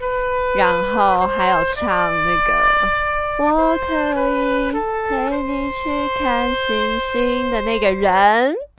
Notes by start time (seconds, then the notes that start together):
0.00 B4
1.19 C5
1.75 D5
3.57 C5
4.15 B4
4.73 A4
5.30 C5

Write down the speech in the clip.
然后还有唱那个“我可以陪你去看星星”的那个人。